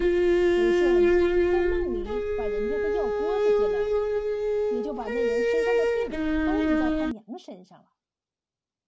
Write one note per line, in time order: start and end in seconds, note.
0.00 2.02 F4
2.05 5.06 G#4
5.06 6.07 A#4
6.11 7.11 D#4